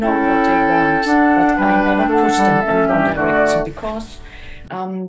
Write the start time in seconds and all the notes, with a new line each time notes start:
0.00 C#4 E4 A4 G5
1.04 D4 F#5
1.56 G3 B4 G5
1.83 F#5
1.96 G5
2.06 A3 A4 F#5
2.37 G3
2.60 A3 C#4 E5
2.88 G2 G4
3.14 D3 A3 F#4 D5